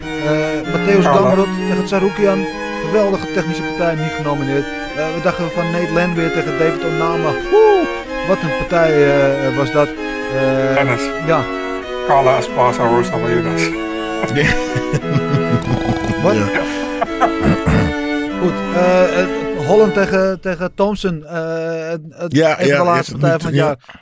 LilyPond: <<
  \new Staff \with { instrumentName = "violin" } { \time 4/4 \tempo 4 = 95 fis''4 f''8 dis''8 ais''4 gis''4~ | gis''4 g''4~ g''16 f''8 g''4~ g''16~ | g''8. gis''4 f''8 e''8 f''8 g''8.~ | g''8. gis''4 f''4 fis''4 gis''16~ |
gis''8. e''2 dis''4 e''16~ | e''4.~ e''16 fis''2 e''16~ | e''8. gis''2~ gis''16 e''4 | fis''4 e''2 fis''4 | }
  \new Staff \with { instrumentName = "violin" } { \time 4/4 ais'4 gis'4 fis'8 gis'8 ais'4 | b'4 ais'2~ ais'8. c''16~ | c''4.~ c''16 gis'8 g'8 gis'4 cis''16~ | cis''8. c''4 ais'2 gis'16~ |
gis'4.~ gis'16 fis'4 b'4~ b'16~ | b'8. a'8 gis'8 cis''4 b'8 fis'8 gis'16~ | gis'8. b'2~ b'16 a'4~ | a'4 b'4 a'2 | }
  \new Staff \with { instrumentName = "viola" } { \time 4/4 dis'4 d'4 dis'2~ | dis'1~ | dis'4.~ dis'16 f'2~ f'16~ | f'8. dis'4 f'4 dis'4~ dis'16~ |
dis'8. cis'2 fis'4 b16~ | b8. e'2 dis'4 b16~ | b8. e'4 d'4~ d'16 e'4 | d'4. cis'16 b16 cis'4 a4 | }
  \new Staff \with { instrumentName = "cello" } { \time 4/4 dis4 f4 fis4 dis4 | gis4 dis4 dis'4~ dis'16 d'8 c'16~ | c'16 ais8 gis4 cis'4. c'8 ais16~ | ais8. c'4 d'4 dis'4 c'16~ |
c'8. cis'4 ais4 b8 a8 gis16~ | gis16 fis8 e4 a4 b4 e16~ | e8. e'4~ e'16 b4 cis'4 | d'4 g4 a4 d4 | }
>>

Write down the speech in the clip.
Uh, Matthäus Gamrot tegen Tsaroukian. Geweldige technische partij, niet genomineerd. Uh, wat dachten we van Nate Landweer tegen David Onama? Poeh, wat een partij uh, was dat. Dennis. Ja. Carla Esparza, Rosa Mayunas. wat? Goed. Uh, Holland tegen, tegen Thompson. Uh, het ja, ja, de laatste partij van het jaar.